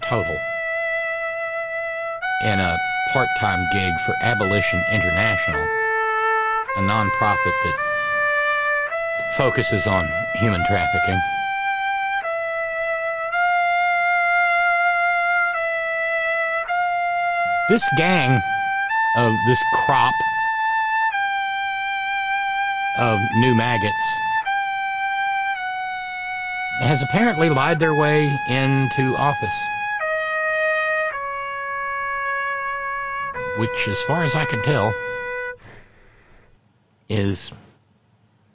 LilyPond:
\new Staff \with { instrumentName = "trumpet" } { \time 4/4 \tempo 4 = 54 e''2 fis''2 | e''4 a'4 c''4 d''4 | e''4. f''8 g''4 e''4 | f''2 e''4 f''4 |
g''4 a''2 g''4~ | g''4 a''4 g''4 fis''4~ | fis''4 gis''2 dis''4 | cis''2 b'2 | }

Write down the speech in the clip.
total in a part time gig for Abolition International, a nonprofit that focuses on human trafficking. This gang of this crop of new maggots has apparently lied their way into office. Which, as far as I can tell, is